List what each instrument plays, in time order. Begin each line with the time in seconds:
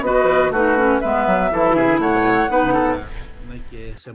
0.00 bassoon B3, clarinet F#4, oboe B4, flute D#5
0.50 bassoon A3, clarinet D#4, oboe F#4, flute B4
0.76 clarinet C#4
1.00 bassoon G#3, clarinet B3, oboe B4, flute E5
1.26 bassoon F#3
1.50 bassoon E3, clarinet E4, oboe A4
1.75 oboe G#4
1.98 bassoon A3, oboe C#5, flute F#5
2.48 bassoon B3, clarinet D#4, oboe B4
2.73 oboe A4